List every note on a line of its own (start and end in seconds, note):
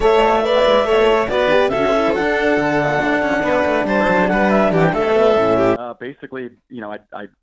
0.00 0.64 A3
0.00 0.43 A4
0.00 0.42 C#5
0.00 1.28 E5
0.43 0.85 B4
0.43 0.86 D5
0.64 0.84 G#3
0.84 1.27 A3
0.84 1.28 A4
0.84 1.29 C#5
1.28 1.71 B3
1.28 1.50 F#4
1.28 1.70 B4
1.28 1.69 D5
1.50 1.71 G4
1.69 2.16 C#4
1.69 1.93 F#4
1.69 3.42 A4
1.69 2.12 E5
1.94 2.15 E4
2.14 5.14 D4
2.14 2.57 D4
2.14 3.86 F#5
2.57 3.00 D3
3.01 3.22 D4
3.22 3.42 C#4
3.42 3.64 B3
3.42 3.86 B4
3.65 3.84 A3
3.84 4.06 G3
3.84 4.30 C5
3.84 4.28 A5
4.08 4.30 F#3
4.28 4.72 G3
4.28 4.70 B4
4.28 4.50 F#5
4.50 4.71 E5
4.70 4.93 E3
4.70 4.92 G4
4.70 4.84 F#5
4.84 4.94 G5
4.93 5.36 A3
4.93 5.57 A4
4.93 5.76 E5
5.14 5.35 B3
5.35 5.76 A2
5.35 5.76 C#4
5.57 5.76 G4